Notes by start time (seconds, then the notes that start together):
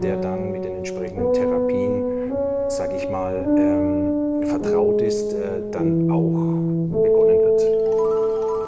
0.00 F#3
1.16 B3
2.29 C#4
3.44 D4
4.61 G#3
5.75 E3
6.92 A3